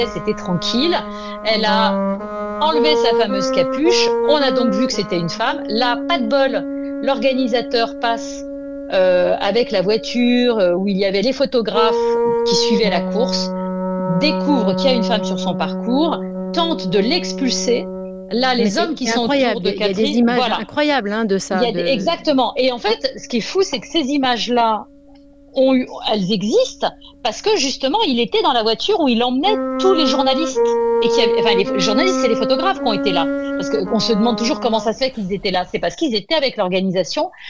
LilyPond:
\new Staff \with { instrumentName = "bassoon" } { \time 4/4 \tempo 4 = 55 gis4. g8 gis8 ais8 c'8 ais8 | c'8 gis8 cis'2.~ | cis'2~ cis'8. ais4 fis16~ | fis1~ |
fis4~ fis16 cis'2~ cis'8.~ | cis'1~ | cis'2. c'4 | ais4 c'4 cis'4 gis4 | }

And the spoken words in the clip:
est, c'était tranquille. Elle a enlevé sa fameuse capuche. On a donc vu que c'était une femme. Là, pas de bol, l'organisateur passe euh, avec la voiture euh, où il y avait les photographes qui suivaient la course, découvre qu'il y a une femme sur son parcours, tente de l'expulser. Là, les hommes qui sont autour de Catherine, il y a des images incroyables hein, de ça. Il y a des, exactement. Et en fait, ce qui est fou, c'est que ces images-là, ont eu, elles existent parce que justement, il était dans la voiture où il emmenait tous les journalistes et qui enfin les journalistes et les photographes qui ont été là. Parce qu'on se demande toujours comment ça se fait qu'ils étaient là. C'est parce qu'ils étaient avec l'organisation